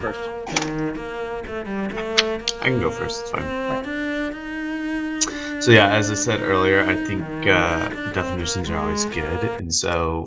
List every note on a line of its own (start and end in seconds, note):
0.00 0.48 A#3
0.51 0.95 D#3
0.95 1.43 A#3
1.47 1.65 A3
1.65 1.89 G3
1.92 2.40 A3
2.40 3.36 A#3
3.37 3.84 C4
3.84 4.32 D4
4.32 5.28 D#4
5.30 6.25 D4
6.25 7.20 D#4
7.20 7.68 D#3
7.68 7.92 D#4
7.93 8.15 D4
8.15 8.39 C4
8.40 8.64 A#3
8.65 9.11 G#3
9.11 9.59 A#3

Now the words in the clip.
first? I can go first. It's fine. All right. So yeah, as I said earlier, I think uh, definitions are always good, and so